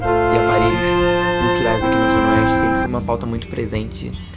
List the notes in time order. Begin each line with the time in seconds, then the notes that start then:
0.00 A3 F4 C5 F5
0.68 F3 A5
1.78 C4 E4 G5